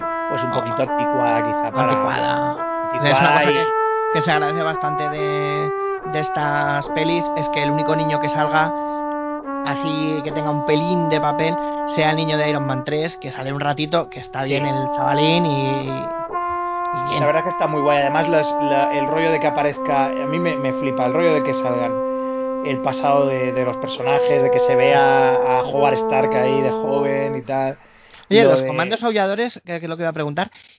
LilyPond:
\new Staff \with { instrumentName = "trombone" } { \time 4/4 \tempo 4 = 70 e'4 d'4 c'8 d'8 e'4 | a'4 g'8 fis'8 g'4 fis'8 e'8 | d'2. cis'4 | d'2. fis'4~ |
fis'4 d'4. e'8 f'4~ | f'4 d'2 c'4~ | c'1 | b2 a2 | }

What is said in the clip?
pues un Oh. poquito anticuada quizá para. Anticuada. anticuada Es una cosa y- que, que se agradece bastante de, de estas pelis es que el único niño que salga así que tenga un pelín de papel sea el niño de Iron Man 3, que sale un ratito, que está Sí. bien el chavalín y... bien. La verdad que está muy guay. Además, las- la- el rollo de que aparezca, a mí me, me flipa, el rollo de que salgan el pasado de, de los personajes, de que se vea a Howard Stark ahí de joven y tal. Oye, Lo los de- comandos aulladores, que, es lo que iba a preguntar,